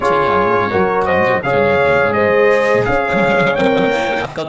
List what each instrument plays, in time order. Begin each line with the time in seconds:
0.00 tuba C#4, trombone F4, horn G#4, trumpet C#5
0.70 tuba F#3, trombone F#4, horn A#4
1.05 horn C5, trumpet D#5
1.42 tuba C#3, trombone G#4, horn C#5, trumpet F5
2.12 tuba G#3, horn C5, trumpet D#5
2.85 tuba C#4, horn C#5, trumpet F5
3.55 tuba C4, trombone A#4, trumpet G5
3.91 tuba A#3